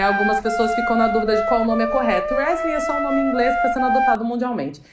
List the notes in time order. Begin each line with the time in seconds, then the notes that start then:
0.00 G5
0.44 F5
1.25 E5
1.68 D5
2.50 E5
3.33 F5
3.77 G5